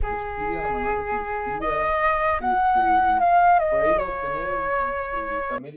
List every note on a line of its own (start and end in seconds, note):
0.02 1.60 G#4
1.60 2.40 D#5
2.40 3.19 F#5
3.19 3.59 F5
3.59 3.98 D#5
3.98 5.58 C#5